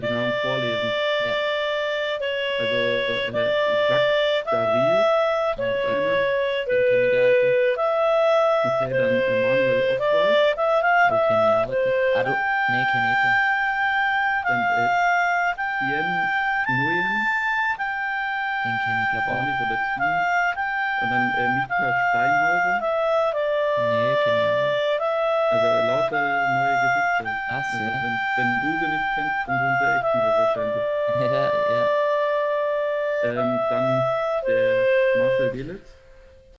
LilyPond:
\new Staff \with { instrumentName = "clarinet" } { \time 4/4 \tempo 4 = 54 d''2 cis''4 d''4 | e''4 cis''4 b'4 e''4 | c''4 d''8 e''16 f''16 e''8 c''8 g''4~ | g''4 f''4 g''4 a''4 |
g''2 f''8 g''4 f''8~ | f''8 e''8 d''4. e''4 f''8~ | f''8 g''2 f''8 e''8 d''8~ | d''2 e''4 c''4 | }